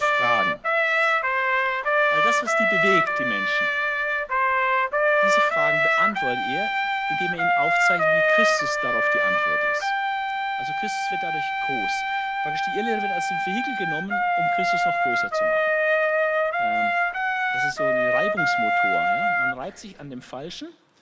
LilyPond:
\new Staff \with { instrumentName = "trumpet" } { \time 4/4 \tempo 4 = 98 d''4 e''4 c''4 d''4 | e''4 d''2 c''4 | d''4 e''4 g''2 | f''4 dis''4 d''2 |
g''1~ | g''2. f''4~ | f''4 dis''2 f''4 | fis''4 dis''4 f''2 | }